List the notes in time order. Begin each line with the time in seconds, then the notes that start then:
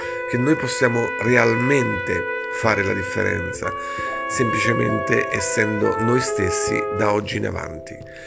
0.00 B4
3.62 C#5
5.37 B4
5.83 A4
6.26 G#4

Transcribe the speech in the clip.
che noi possiamo realmente fare la differenza, semplicemente essendo noi stessi da oggi in avanti